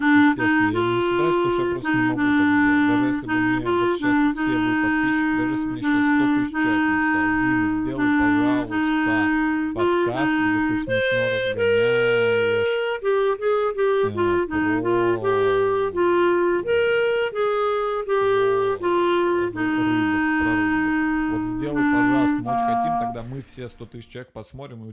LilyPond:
\new Staff \with { instrumentName = "clarinet" } { \time 4/4 \tempo 4 = 83 d'8 dis'8 f'4. dis'8 d'4~ | d'8 dis'8 f'8 d'8 dis'2 | d'4 dis'2 d'4 | dis'4. f'8 dis'4 c''4 |
ais'2 g'8 gis'8 g'8 f'8 | dis'8 f'8 g'4 f'4 ais'4 | gis'4 g'4 f'4 dis'4~ | dis'2 d'4 ais4 | }